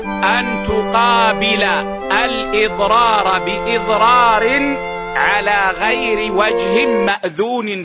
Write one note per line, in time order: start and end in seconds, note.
0.00 2.00 G3
0.00 0.65 D4
0.00 1.99 B4
0.00 0.67 G5
0.65 2.63 G4
0.65 2.00 D5
1.99 2.65 C4
1.99 6.44 C5
1.99 2.65 E5
2.65 5.78 F3
2.65 5.78 A4
2.65 6.44 F5
5.78 6.45 A3
5.78 7.10 F4
6.45 7.10 A#3
6.45 7.10 A#4
6.45 7.10 C#5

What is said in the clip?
أن تقابل الإضرار بإضرار على غير وجه مأذون